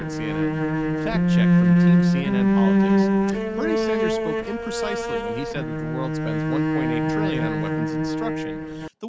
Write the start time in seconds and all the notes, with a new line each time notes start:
0.00 D#3
1.13 F3
2.23 G3
3.33 A3
4.43 A#3
5.55 D#3